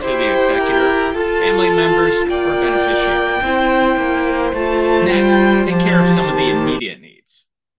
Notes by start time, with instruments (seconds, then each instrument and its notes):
0.00 cello E4, viola G4, violin C5 G5
0.58 violin A#4
1.13 cello F4, viola F4, violin A4 A5
2.28 cello A#3, violin D5 G5
3.42 cello C4, viola E4, violin C5
3.96 cello A#3
4.53 cello A3, viola F4, violin A5
5.08 cello G3, violin G5
5.66 cello F3, viola G4, violin A5
6.23 cello D#3